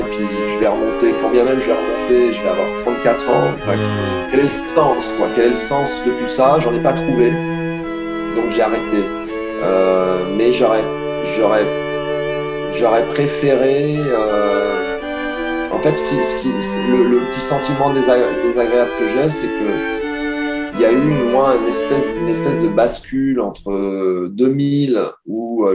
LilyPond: <<
  \new Staff \with { instrumentName = "violin" } { \time 4/4 \tempo 4 = 84 c''4 cis''4 dis''2 | e''8 fis''8 gis''2 fis''4~ | fis''4 gis''2 e''4~ | e''4 cis''4 d''2~ |
d''2.~ d''8 e''8 | fis''4 g''4 a''4 ais''4 | a''2 g''4 a''8 g''8 | fis''4 e''8 d''8 cis''4 b'4 | }
  \new Staff \with { instrumentName = "violin" } { \time 4/4 gis'4 g'4 gis'4 c''4 | cis''4 dis''4 cis''2 | b'1~ | b'4 a'2.~ |
a'1 | d''2 c''4 b'4 | e''4 d''8 c''8 b'4 a'4~ | a'4 b'4 a'2 | }
  \new Staff \with { instrumentName = "viola" } { \time 4/4 dis'4 cis'4 c'8 dis'8 gis'4~ | gis'4. fis'8 e'2 | dis'4 e'2.~ | e'2 fis'2~ |
fis'2.~ fis'8 g'8 | a'4 d'8 e'8 fis'4 g'4~ | g'4 fis'4 g'4 e'4 | d'4 b4 cis'8 d'8 e'4 | }
  \new Staff \with { instrumentName = "cello" } { \time 4/4 gis4 ais4 c'4 gis4 | cis'4 c'4 cis'8 b8 a4 | b4 e2 gis4~ | gis4 a4 d2~ |
d1 | d'8 cis'8 b4 a4 g4 | c'4 d'4 e'4 cis'4 | d'4 gis4 a4 e4 | }
>>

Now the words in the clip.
Et puis, je vais remonter, quand bien même je vais remonter, je vais avoir 34 ans. Hmm. Quel est le sens, quoi? Quel est le sens de tout ça? J'en ai pas trouvé donc j'ai arrêté. Euh, mais j'aurais, j'aurais, j'aurais préféré. Euh, en fait, ce qui, ce qui, le, petit sentiment désagréable que j'ai, c'est que il y a eu moi une espèce, une espèce de bascule entre 2000 où euh,